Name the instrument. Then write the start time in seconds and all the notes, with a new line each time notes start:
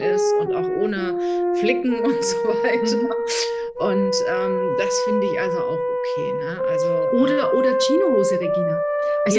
horn
0.00 G#4
0.45 F#4
0.96 F4
1.87 A#4
3.75 B4
6.56 C5
8.42 D5